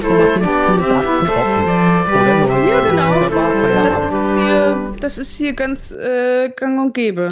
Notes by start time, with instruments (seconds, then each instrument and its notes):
0.00 cello A3, saxophone E4, viola A4, oboe C5
0.40 cello B3, saxophone D4, viola G4, oboe D5
0.79 cello C4, saxophone C4, oboe E5
1.04 cello B3, saxophone E4
1.26 cello A3, saxophone A4, viola C5
1.44 cello G3
1.64 cello F3, oboe D5
2.06 cello G3, saxophone G4, viola B4
2.46 cello C3, viola C5, oboe E5
2.88 cello E3, viola B4
3.10 saxophone F4, oboe D5
3.28 cello A3, saxophone E4, viola A4, oboe C5
3.52 cello G3
3.66 cello F#3, saxophone D4
3.93 cello D3
4.09 cello G3, viola G4, oboe B4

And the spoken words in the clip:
es nochmal 15 bis 18 offen. Oder 19 ja, genau. Und da war Feierabend. Das ist hier, das ist hier ganz äh, gang und gäbe.